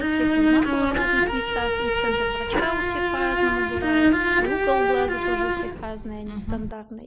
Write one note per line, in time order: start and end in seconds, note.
0.00 0.63 D#4
0.64 0.96 C#4
0.97 1.27 F4
1.27 2.53 A#4
2.59 3.81 F4
3.81 4.12 D#4
4.12 4.44 F4
4.45 5.08 G4
5.08 5.71 F4